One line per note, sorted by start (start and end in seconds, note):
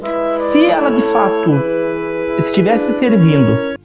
0.00 0.76 G#3
0.00 3.76 E4
0.00 0.71 B4
0.00 0.38 E5
0.38 0.74 D5
0.71 1.47 A4
0.71 1.49 C#5
0.78 1.52 A3
1.49 2.26 E3
1.49 3.03 G#4
1.49 3.01 B4
2.26 2.64 E4
2.68 3.06 D4
3.01 3.76 C#4
3.01 3.76 A#4
3.01 3.76 C#5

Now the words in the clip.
Se ela de fato estivesse servindo